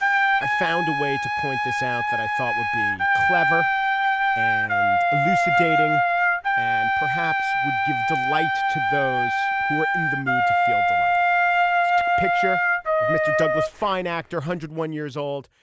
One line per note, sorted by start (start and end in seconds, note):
0.00 0.41 G5
0.41 2.98 G#5
2.98 4.69 G5
4.69 6.40 F5
6.43 10.25 G5
10.25 12.83 F5
12.85 13.71 D#5